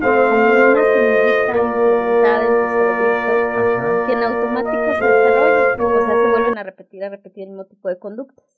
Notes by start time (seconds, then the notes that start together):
0.00 A3 C4 C5 F5
0.75 F4 D#5
1.51 A#3 A#4 D5
4.64 D#5
4.98 A3 C5 F5
5.77 A#3 A#4 C#5